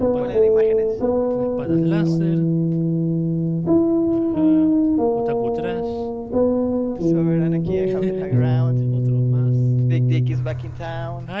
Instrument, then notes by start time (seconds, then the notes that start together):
tuba
0.00 B3
0.32 A3
1.00 B3
1.65 E3
3.66 E4
4.33 D#4
4.97 A#3
6.32 B3
6.99 E3
7.66 F#3
8.31 B2